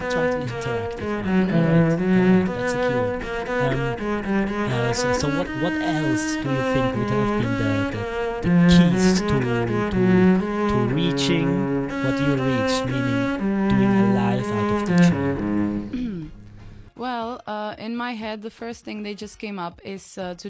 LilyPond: \new Staff \with { instrumentName = "cello" } { \time 4/4 \tempo 4 = 121 b4 ais4 gis8 fis8 e4 | fis4 b4. ais8 b8 ais8 | gis8 g8 gis8 ais8 b8 cis'8 dis'4~ | dis'4 c'4 gis4 cis'4 |
ais4 f4 fis8 gis8 ais8 gis8 | fis4 gis4 cis2 | cis'4 c'4 cis'4 g4~ | g4 gis4 f8 cis8 gis,4 | }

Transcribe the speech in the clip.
Try to enjoy. it. Interactive art. Mm. All right, all right. That's a keyword. Um, uh, so, so what what else do you think would have been the the, the keys to to to reaching what you reached, meaning doing a life out of teaching? well, uh, in my head, the first thing they just came up is uh, to